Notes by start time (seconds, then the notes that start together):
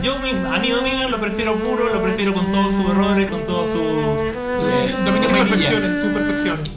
0.00 C4
1.11 A3
2.18 G3
3.28 A3
4.33 B3
4.91 C4
5.46 D4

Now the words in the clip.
yo a mi Dominion lo prefiero puro, lo prefiero con todos sus errores, con todos sus... eh, imperfecciones, sin imperfecciones.